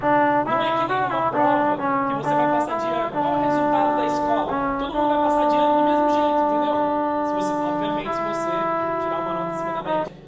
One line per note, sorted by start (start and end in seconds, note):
0.01 0.46 D4
0.46 0.89 E4
0.89 1.10 F#4
1.10 1.32 E4
1.33 1.78 D4
1.78 2.23 C#4
2.24 2.68 D4
2.68 3.13 E4
3.13 4.47 D4
4.49 4.92 C#4
4.92 8.05 D4
8.05 9.84 E4
9.84 10.07 D#4